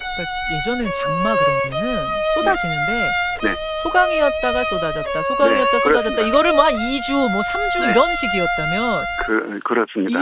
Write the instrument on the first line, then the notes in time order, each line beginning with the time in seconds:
violin
0.00 F#5
0.85 C#5
1.71 D#5
2.53 F5
3.39 D#5
5.06 C#5
5.93 D#5
6.76 F5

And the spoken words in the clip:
그러니까 예전엔 장마 그러면은 쏟아지는데 네. 소강이었다가 쏟아졌다, 소강이었다 네, 쏟아졌다 그렇습니다. 이거를 뭐 한 2주, 뭐 3주 네. 이런 식이었다면 그 그렇습니다.